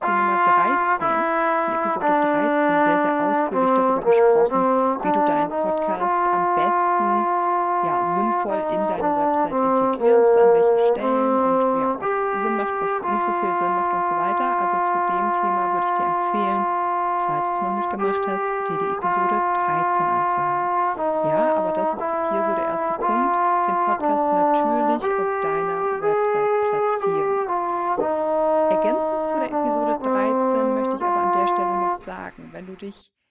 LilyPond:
\new Staff \with { instrumentName = "trombone" } { \time 4/4 \tempo 4 = 60 f'4 e'4 d'4. c'8 | ais8 c'8 d'8 dis'8 f'2~ | f'8 dis'8 d'8 c'8 ais4 c'4 | g'4 f'2.~ |
f'2 g'4 f'4~ | f'4 dis'4 e'4 f'4 | d'4 g'4 gis'4 g'8 f'8 | dis'4. d'8 c'4 f'4 | }